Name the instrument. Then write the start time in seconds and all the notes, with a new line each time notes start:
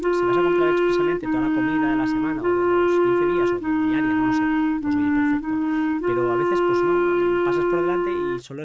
clarinet
0.00 F4
1.21 D#4
2.40 F4
3.60 D#4
4.79 D4
5.39 D#4
5.99 F4